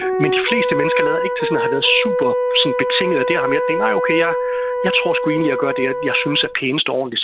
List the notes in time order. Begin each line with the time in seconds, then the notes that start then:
0.00 F#4
0.46 B4
1.39 A#4
1.83 B4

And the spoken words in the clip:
Men de fleste mennesker lader ikke til sådan at have været super sådan betinget af det, har mere tænkt, nej, okay, jeg, jeg tror sgu egentlig, at jeg gør det, jeg synes er pænest og ordentligt.